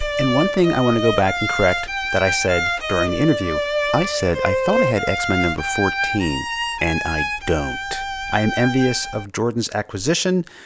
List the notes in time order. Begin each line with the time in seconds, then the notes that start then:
0.00 D5
0.63 D#5
1.24 F5
1.87 G5
2.48 F5
2.80 D#5
3.09 D5
4.33 C5
4.95 F5
5.57 G5
6.19 A#5
6.78 G#5
7.41 G5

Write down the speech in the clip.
And one thing I want to go back and correct that I said during the interview I said I thought I had X Men number 14, and I don't. I am envious of Jordan's acquisition.